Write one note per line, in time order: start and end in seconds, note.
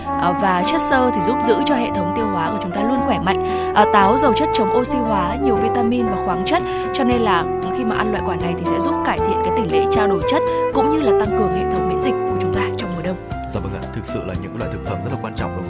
0.00 0.54 C#4
0.54 2.68 D4
2.71 3.23 C#4
3.23 3.75 F#4
3.75 4.82 A4
4.84 5.37 D4
5.37 5.91 G4
5.92 8.58 F#4
8.58 9.12 E4
9.13 9.66 A4
9.66 10.19 G4
10.19 10.72 B4
10.72 10.99 A4
11.00 11.25 G4
11.25 12.85 F#4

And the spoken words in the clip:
à, và chất xơ thì giúp giữ cho hệ thống tiêu hóa của chúng ta luôn khỏe mạnh. À, táo giàu chất chống oxy hóa, nhiều vitamin và khoáng chất cho nên là khi mà ăn loại quả này thì sẽ giúp cải thiện cái tỷ lệ trao đổi chất cũng như là tăng cường hệ thống miễn dịch của chúng ta trong mùa đông. Dạ vâng ạ, thực sự là những loại thực phẩm rất là quan trọng đúng